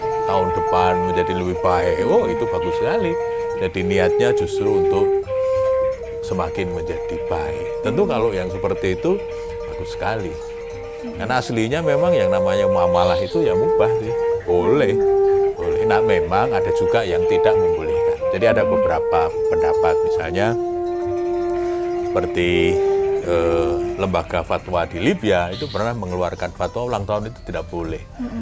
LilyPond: \new Staff \with { instrumentName = "horn" } { \time 4/4 \tempo 4 = 80 a'2 ais'2~ | ais'4 gis'4 g'4 c''4 | ais'1~ | ais'2.~ ais'8. c''16~ |
c''4.~ c''16 a'4 ais'8 a'8 g'16~ | g'8. a'4 ais'4 a'4 ais'16~ | ais'16 c''16 d''16 c''8 ais'8 a'4~ a'16 f'4~ | f'2 g'4 f'4 | }